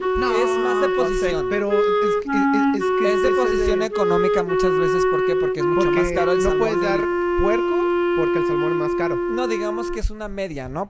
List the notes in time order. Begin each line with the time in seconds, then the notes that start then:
0.00 F#4
1.66 G#4
2.24 C#4
2.77 F#4
3.89 G#4
4.45 F#4
5.56 F4
6.11 F#4
6.69 F4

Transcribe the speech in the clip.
No, es más de José, posición. Pero es que... Es, es que es de posición de- económica muchas veces. ¿Por qué? Porque es mucho porque más caro el no salmón. puedes y- dar puerco porque el salmón es más caro. No, digamos que es una media, ¿no?